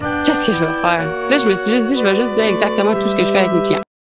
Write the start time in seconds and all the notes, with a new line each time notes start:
0.00 B3 D4 D5 G5
0.48 E4
0.95 A#3 F#4 C#5 F#5
1.92 B3 B4 D5
2.42 A3
2.90 G3 G4 E5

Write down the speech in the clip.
Qu'est-ce que je vais faire? Puis là, je me suis juste dit, je vais juste dire exactement tout ce que je fais avec mes clients.